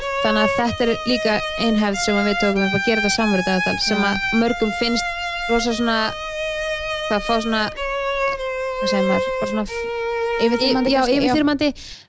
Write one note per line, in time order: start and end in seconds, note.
0.00 0.63 C#5
0.64 1.90 D#5
1.93 2.55 F5
2.55 3.18 G5
3.18 3.81 G#5
3.81 4.44 G5
4.44 5.69 F5
5.69 7.74 D#5
7.76 8.37 C#5
8.37 9.63 C5
9.67 10.93 A#4